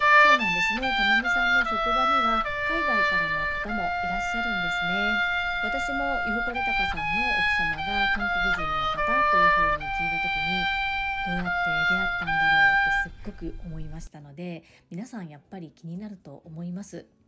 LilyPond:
\new Staff \with { instrumentName = "oboe" } { \time 4/4 \tempo 4 = 147 d''4 a''4 g''4 f''4 | e''2 d''2~ | d''4 f''2.~ | f''1 |
g''4 gis''2 g''4 | f''4 dis''4 d''2 | g''1 | f''2 g''2 | }